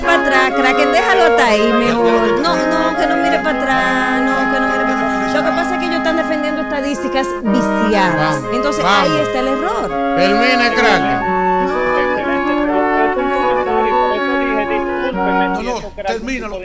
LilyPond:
<<
  \new Staff \with { instrumentName = "flute" } { \time 4/4 \tempo 4 = 123 cis''8 dis''8 f''4 fis''8 f''8 dis''4 | cis''4 dis''4 f''4 dis''4~ | dis''1~ | dis''2~ dis''16 c''4 dis''8.~ |
dis''16 c''4 dis''2~ dis''8.~ | dis''16 f''4.~ f''16 fis''4 a''4 | gis''2 fis''4 gis''4 | a''4 gis''2 fis''4 | }
  \new Staff \with { instrumentName = "oboe" } { \time 4/4 gis'4 cis''2 c''4 | ais'4 gis'2.~ | gis'1~ | gis'2.~ gis'16 ais'8.~ |
ais'16 gis'4 c''2~ c''8.~ | c''16 cis''2.~ cis''8. | d''4 cis''4 a'4 cis''8. d''16 | cis''2~ cis''8 b'8 ais'4 | }
  \new Staff \with { instrumentName = "clarinet" } { \time 4/4 f'8 fis'8 gis'4 ais'4 gis'4 | f'4 dis'4 cis'4 c'4~ | c'1~ | c'2~ c'16 f'4 dis'8.~ |
dis'4~ dis'16 gis'2~ gis'8.~ | gis'2 cis'4 fis'4~ | fis'4 f'4 fis'2~ | fis'2 f'4 cis'4 | }
  \new Staff \with { instrumentName = "bassoon" } { \time 4/4 cis4 cis'8 c'8 ais4 gis4 | ais4 c'4 cis'4 gis4~ | gis1~ | gis2.~ gis16 g8.~ |
g16 gis2.~ gis8.~ | gis16 cis'4.~ cis'16 a8 gis8 fis4 | b4 cis'8 d'4. cis'8 b8 | a8 b8 cis'4 cis4 fis4 | }
>>